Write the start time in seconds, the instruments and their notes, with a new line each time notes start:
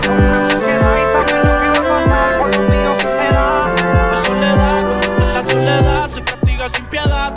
0.00 double bass G3, cello D4, flute B4, clarinet G5
0.58 double bass A3, cello A4, flute C5, clarinet E5
1.19 double bass B3, cello D4, flute D5, clarinet G5
1.81 double bass C4, cello E4, flute C5, clarinet E5
2.09 cello F4
2.41 double bass G3, cello G4, flute B4, clarinet D5
3.02 double bass C4, flute C5, clarinet E5
3.63 double bass F3, cello A4, clarinet F5
4.22 double bass G3, cello G4, clarinet D5
4.83 cello F4, flute B4
5.43 double bass C3, cello E4, flute G4, clarinet C5